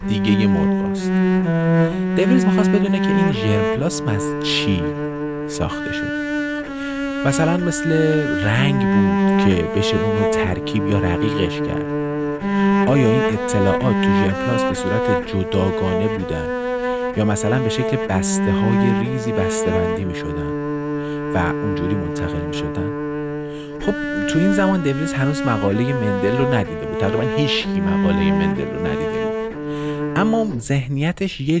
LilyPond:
\new Staff \with { instrumentName = "cello" } { \time 4/4 \tempo 4 = 63 g4 fis8 e8 fis4 g8 a8 | d2 d'4 cis'4 | d'4 g4 a4 d4~ | d4 g8 a8 b8 g8 c'8 b8 |
a4 b4 a4 g4 | a4 d2.~ | d4 d'4 cis'4 b4 | a4 g4 a4 d4 | }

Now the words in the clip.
دیگه مرغ است. دویلز می‌خواست بدونه که این ژرم پلاسم از چی ساخته شده. مثلا مثل رنگ بود که بشه اونو ترکیب یا رقیقش کرد. آیا این اطلاعات تو ژرم پلاس به صورت جداگانه بودن؟ یا مثلا به شکل بسته های ریزی بسته بندی می شدن و اونجوری منتقل می شدن خب تو این زمان دوریس هنوز مقاله مندل رو ندیده بود. تقریبا هیچکی مقاله مندل رو ندیده بود. اما ذهنیتش یه